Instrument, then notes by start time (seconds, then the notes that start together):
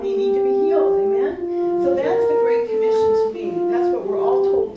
horn
0.00 G4
1.36 F4
2.01 A#4
2.66 A4
3.33 F4
4.01 G4